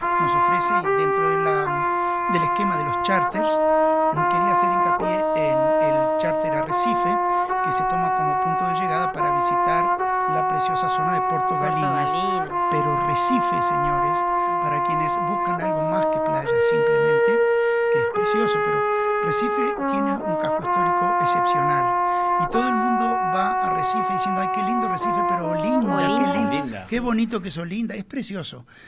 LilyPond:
\new Staff \with { instrumentName = "trombone" } { \time 4/4 \tempo 4 = 72 f'4 g'4 f'2 | dis'4 f'4 dis'2 | f'4 fis'2 f'4 | fis'2. f'4~ |
f'2~ f'8. dis'4 ais'16~ | ais'4.~ ais'16 gis'2 cis'16~ | cis'16 dis'8 f'2~ f'16 fis'4~ | fis'2 f'8 dis'8 cis'4 | }